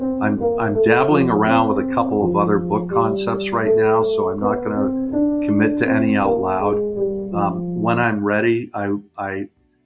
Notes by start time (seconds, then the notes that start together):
0.00 C4
0.40 A#3
0.74 A3
1.09 F3
1.45 C4
2.21 F3
2.90 G3
3.64 A3
4.41 B3
4.75 C4
5.12 D4
5.85 C4
6.25 A#3
6.59 G#3
6.95 G3
7.32 F3